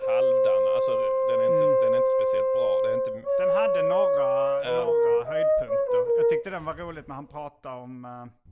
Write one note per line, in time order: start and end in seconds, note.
0.00 3.23 C5
3.23 4.65 C#5
4.65 4.84 B4
4.84 5.24 A#4
5.25 5.65 D#5
5.67 5.87 C#5
5.87 6.06 B4
6.06 6.46 A#4